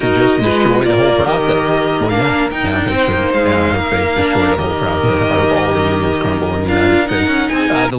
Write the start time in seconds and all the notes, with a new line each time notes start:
0.00 D#4 F#4 A#4 D#5
0.39 G#3 F4 B4
0.84 A#3 A#4 D5
1.25 D#3 G4 D#5
2.08 A#3 D4 F5
2.50 D#4 G5
2.72 D4
2.88 C4 C5
3.13 A#3
3.32 G#3 F5
3.74 A#3 A#4
4.16 D4
4.56 D#3 G4 D#5
6.68 D4 F4 F5
7.05 D#4 F#5
7.27 C#4
7.49 C4 G#4 G#5
7.67 A#3 A#4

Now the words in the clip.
to just destroy the whole process. well, yeah, Yeah, they should. Yeah, I hope they destroy the whole process. I hope all the unions crumble in the United States. Uh, the